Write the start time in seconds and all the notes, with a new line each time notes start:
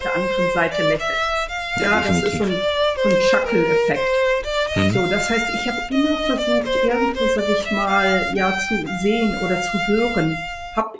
0.00 C5
0.71 D5
0.99 E5
1.48 F5
2.49 D5
2.96 C5
3.44 A#4
3.93 C5
4.44 D5
4.67 D#5
4.92 F5
5.91 D#5
6.38 D5
6.65 C5
6.89 A#4
7.14 C5
7.38 D5
7.65 E5
7.87 F5
8.35 G5
8.86 F5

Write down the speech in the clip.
der anderen Seite lächelt. Ja, ja das ist so ein, so ein Chuckle-Effekt. Hm. So, das heißt, ich habe immer versucht, irgendwo, sage ich mal, ja, zu sehen oder zu hören, habe